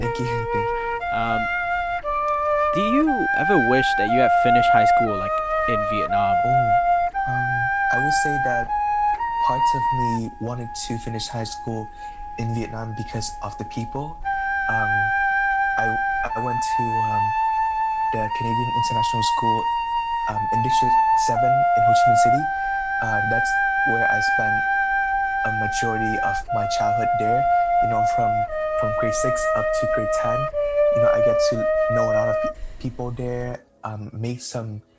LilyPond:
\new Staff \with { instrumentName = "flute" } { \time 4/4 \tempo 4 = 59 ais'4 f''4 d''4 g''4 | f''4 dis''4 f''4 g''4~ | g''8 gis''8 ais''4 gis''2~ | gis''2 g''2 |
a''2 ais''2 | a''4 f''4 g''2~ | g''2 f''2 | dis''2 d''4 dis''4 | }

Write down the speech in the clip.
Thank you. Thank you. Um, do you ever wish that you had finished high school like in Vietnam? Oh, um, I would say that parts of me wanted to finish high school in Vietnam because of the people. Um, I I went to um, the Canadian International School um, in District 7 in Ho Chi Minh City. Uh, that's where I spent a majority of my childhood there. You know, from from grade six up to grade ten. You know, I get to know a lot of pe- people there, um, make some